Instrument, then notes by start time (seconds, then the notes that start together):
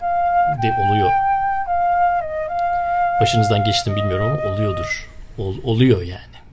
flute
0.00 F5
0.57 G5
1.66 F5
2.21 D#5
2.48 F5
3.85 D#5